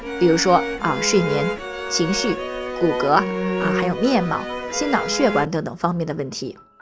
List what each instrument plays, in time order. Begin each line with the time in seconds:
0.00 cello A#3, viola C#4, violin A#4 F#5
0.79 cello G#3, viola G#4, violin B4 F5
1.56 cello A#3, viola F#4, violin C#5 F#5
2.36 cello B3, violin D#5
2.73 violin B4
3.11 cello F#3, violin A#4 C#5
3.89 cello B3, violin B4 D#5
4.69 cello A#3, viola G#4, violin F5
5.07 cello G#3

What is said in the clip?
比如说啊，睡眠、情绪、骨骼啊，还有面貌、心脑血管等等方面的问题。